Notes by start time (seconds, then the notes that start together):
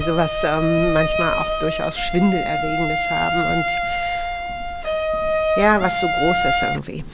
0.00 D#5
1.95 F5
4.84 D#5
5.79 F5